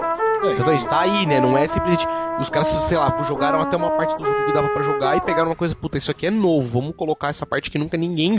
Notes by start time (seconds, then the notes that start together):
0.00 E4
0.18 A4
0.39 G4
0.60 F#4
0.84 E4
1.25 D4
1.67 E4
2.50 D#4
2.92 E4
3.37 C#4
3.77 D#4
4.23 G#4
5.02 F#4
5.27 E4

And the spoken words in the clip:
Exatamente, tá aí, né? Não é simplesmente. Os caras, sei lá, jogaram até uma parte do jogo que dava pra jogar e pegaram uma coisa, puta, isso aqui é novo, vamos colocar essa parte que nunca ninguém